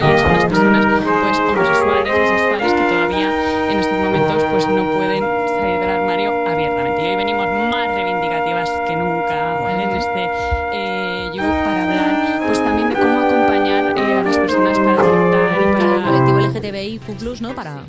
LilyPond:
<<
  \new Staff \with { instrumentName = "trumpet" } { \time 4/4 \tempo 4 = 116 dis''4 ais'4 c''4 ais'8 gis'8 | dis''4 f''4 g''2~ | g''2 f''2~ | f''1~ |
f''1~ | f''2 g''2 | gis''4 g''2 dis''8 d''8 | c''4 d''2 c''4 | }
  \new Staff \with { instrumentName = "saxophone" } { \time 4/4 g'8 gis'8 ais'4 gis'4 cis''4 | c''4 ais'2.~ | ais'1~ | ais'1~ |
ais'1~ | ais'1 | gis'4 g'2. | c''2 b'4 g'4 | }
  \new Staff \with { instrumentName = "saxophone" } { \time 4/4 ais4 dis'2 g'4 | gis'4 f'4 dis'2~ | dis'2 d'2~ | d'1~ |
d'1~ | d'2 dis'2~ | dis'4 d'2 c'8 d'8 | dis'4 gis'4 g'8 f'8 e'4 | }
  \new Staff \with { instrumentName = "double bass" } { \time 4/4 dis8 f8 g4 gis4 ais4 | c'4 d'4 dis'2 | dis2 ais2~ | ais1~ |
ais1~ | ais2 dis'4 d'4 | c'4 b2 c'8 ais8 | gis8 g8 f4 g4 c4 | }
>>